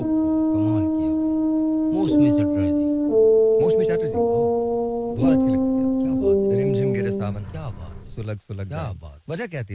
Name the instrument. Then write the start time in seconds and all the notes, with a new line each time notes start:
tuba
0.00 D#4
2.10 D4
3.08 A3
4.13 A#3
5.20 C4
6.21 G3